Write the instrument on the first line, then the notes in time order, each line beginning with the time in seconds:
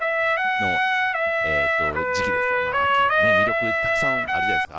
trumpet
0.00 E5
0.36 F#5
1.14 E5
1.95 B4
2.72 C#5
3.09 D#5
3.47 E5
4.27 F#5